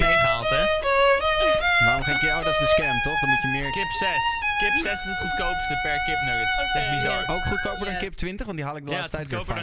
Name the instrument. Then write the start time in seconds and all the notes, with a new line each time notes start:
violin
0.00 E5
0.41 D#5
0.83 C#5
1.20 D#5
1.60 F5
2.01 F#5
2.42 D#5
2.81 G#5
3.63 A#5
4.42 G#5
4.84 F#5